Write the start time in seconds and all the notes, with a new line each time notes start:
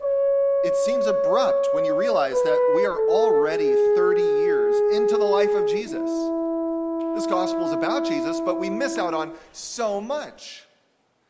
0.00 C#5
2.31 B4
2.94 A4
3.49 G#4
5.86 E4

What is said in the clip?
It seems abrupt when you realize that we are already 30 years into the life of Jesus. This gospel is about Jesus, but we miss out on so much.